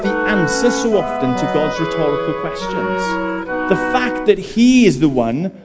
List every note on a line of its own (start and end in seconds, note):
0.00 0.86 A3
0.00 0.46 D#4
0.00 0.88 F#4
0.00 0.87 B4
0.47 0.87 C#4
0.87 1.32 G#3
0.87 1.73 B3
0.87 2.59 B4
0.87 1.30 E5
1.32 1.75 F#3
1.32 1.75 D#5
1.75 2.59 E3
1.75 2.61 G#4
1.75 3.44 C#5
2.59 3.44 F#3
2.59 3.04 F#4
2.59 3.45 A#4
3.04 3.46 E4
3.44 4.32 B2
3.44 4.32 D#4
3.44 4.32 F#4
3.44 4.29 B4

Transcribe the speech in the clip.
the answer so often to God's rhetorical questions the fact that He is the one